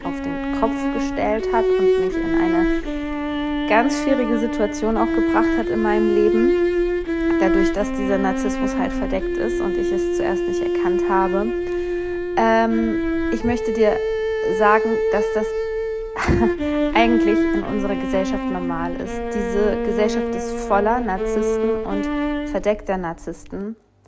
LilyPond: \new Staff \with { instrumentName = "viola" } { \time 4/4 \tempo 4 = 85 cis'2 fis'4 e'4 | d'2. e'4 | f'2 e'4 c'4~ | c'4 f'2.~ |
f'2 e'4 a'4~ | a'2. f'8 d'8 | e'4 c'2 ais4~ | ais2 a4 d'4 | }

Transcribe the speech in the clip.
auf den Kopf gestellt hat und mich in eine ganz schwierige Situation auch gebracht hat in meinem Leben, dadurch, dass dieser Narzissmus halt verdeckt ist und ich es zuerst nicht erkannt habe. Ähm, ich möchte dir sagen, dass das eigentlich in unserer Gesellschaft normal ist. Diese Gesellschaft ist voller Narzissten und verdeckter Narzissten.